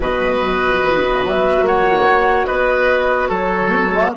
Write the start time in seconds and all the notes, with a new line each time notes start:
0.00 B2 F#4 B4 D#5
0.83 B3
1.26 E5
1.62 A#3 C#5 F#5
2.46 B3 B4 D#5
3.28 F#3 A4 C#5